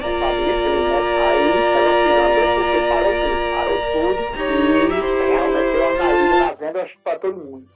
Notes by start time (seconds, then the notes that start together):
0.00 A#3 F4 D5 A#5
3.80 A#4
4.36 D#4 G4 C#5
4.90 E4 E5
5.01 C5
5.95 F4 A5